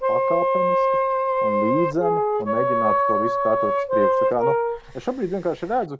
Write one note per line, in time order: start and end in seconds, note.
0.00 1.94 C5
1.96 2.43 G#4
2.43 3.87 C#5
3.87 4.34 C5
4.34 4.83 A#4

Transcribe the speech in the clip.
pakāpeniski. Un līdzeni un mēģinātu to visu kārtot uz priekšu. Kā, nu, es šobrīd vienkārši redzu,